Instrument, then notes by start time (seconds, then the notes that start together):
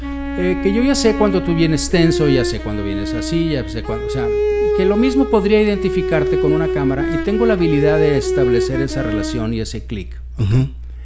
viola
0.00 C#4
1.92 F4
2.58 D#4
3.84 G#4
5.72 F#4
6.97 E4
7.26 F#4
7.59 G#4
8.22 F#4
8.72 E4
8.88 D#4